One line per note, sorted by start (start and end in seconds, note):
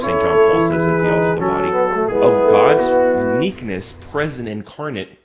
0.00 0.33 C#4
0.00 1.02 E4
0.00 0.72 A4
0.00 0.70 C#5
0.33 0.50 A3
0.51 1.37 E3
0.70 1.41 G#4
0.70 1.39 B4
1.02 1.37 D#4
1.39 2.07 F#3
1.39 1.71 C#4
1.39 2.09 F#4
1.39 2.07 A4
1.71 1.88 B3
1.94 2.10 A3
2.07 2.43 G#3
2.07 3.48 B3
2.07 3.47 E4
2.07 2.76 G#4
2.43 2.77 A3
2.77 3.46 B3
2.77 3.47 F#4